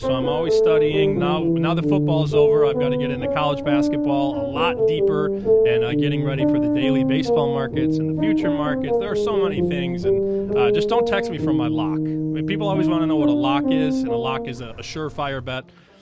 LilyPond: \new Staff \with { instrumentName = "tuba" } { \time 4/4 \tempo 4 = 132 c'8 b8 a4 g8 f8 e4 | d4 a4 b4 cis'4 | d'4. cis'8 b8 a8 g4 | a4 d4 d'4 c'4 |
ais4 dis4 dis'8 d'8 c'8 ais8 | gis8 g8 f4 g4 gis4 | ais4 dis2. | dis'4 d'4 c'4 ais4 | }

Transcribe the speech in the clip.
So I'm always studying. Now now the football is over. I've got to get into college basketball a lot deeper and uh, getting ready for the daily baseball markets and the future markets. There are so many things. And uh, just don't text me from my lock. I mean, people always want to know what a lock is, and a lock is a, a surefire bet.